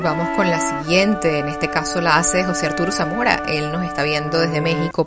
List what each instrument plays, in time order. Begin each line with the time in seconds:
0.00 cello C#4, clarinet E4, trumpet E5, flute A5
0.82 cello D4, clarinet A4, trumpet D5, flute F#5
4.11 cello D3
4.53 trumpet C5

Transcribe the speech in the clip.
Vamos con la siguiente. En este caso la hace José Arturo Zamora. Él nos está viendo desde México.